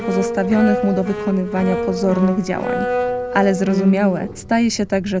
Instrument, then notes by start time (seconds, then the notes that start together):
double bass
0.00 A#3
0.54 B3
1.06 G#3
1.59 A#3
2.09 F#3
2.61 B3
3.66 G3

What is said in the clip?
pozostawionych mu do wykonywania pozornych działań. Ale zrozumiałe staje się także